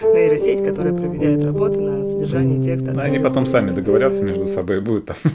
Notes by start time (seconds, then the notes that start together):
0.01 A3
0.39 G3
0.78 F3
1.18 D3
1.53 G3
2.33 C3
3.06 C4
3.87 G3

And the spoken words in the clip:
Нейросеть, которая проверяет работу на содержание текста. Они потом сами договорятся между собой, будет там.